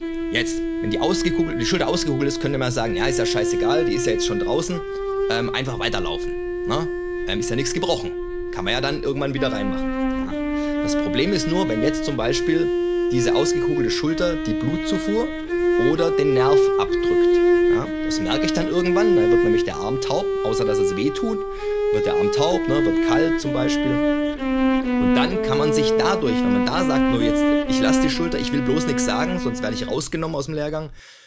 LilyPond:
\new Staff \with { instrumentName = "viola" } { \time 4/4 \tempo 4 = 64 e'2. f'4~ | f'4 g'4 f'2~ | f'2 c'4 d'4 | dis'4 f'2 dis'4~ |
dis'8 f'8 g'4 f'4 dis'4 | f'4 g'2 gis'4 | e'4 d'4 c'8 b8 a4 | b8 c'8 d'8 c'8 b2 | }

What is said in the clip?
Jetzt, wenn die, ausgekugelt, die Schulter ausgekugelt ist, könnte man sagen, ja, ist ja scheißegal, die ist ja jetzt schon draußen, ähm, einfach weiterlaufen. Ne? Ähm, ist ja nichts gebrochen. Kann man ja dann irgendwann wieder reinmachen. Ja. Das Problem ist nur, wenn jetzt zum Beispiel diese ausgekugelte Schulter die Blutzufuhr oder den Nerv abdrückt. Ja, das merke ich dann irgendwann. Da wird nämlich der Arm taub, außer dass es weh tut, wird der Arm taub, ne, wird kalt zum Beispiel. Und dann kann man sich dadurch, wenn man da sagt, nur jetzt, ich lasse die Schulter, ich will bloß nichts sagen, sonst werde ich rausgenommen aus dem Lehrgang.